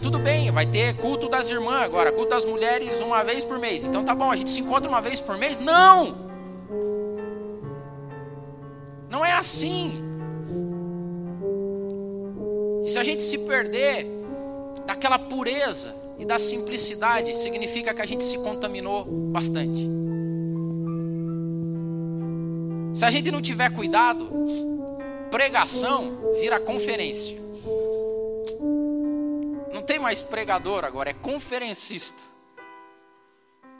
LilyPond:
\new Staff \with { instrumentName = "tuba" } { \time 4/4 \tempo 4 = 63 ais,4 ais4 a4 ais4 | c'4 cis'4 fis4 gis4 | cis2 dis4 f4 | g4 gis2 cis'4~ |
cis'4 gis4 ais4 b4 | e1~ | e4 e'8 d'8 cis'4 b8 a8 | gis4 a4 d'4 cis'4 | }